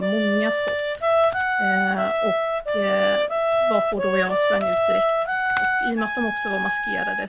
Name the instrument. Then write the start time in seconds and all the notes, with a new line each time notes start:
clarinet
0.01 D5
1.00 E5
1.32 F#5
1.96 E5
2.65 D5
3.28 E5
3.97 C#5
4.29 D5
4.60 E5
5.26 F#5
5.96 G#5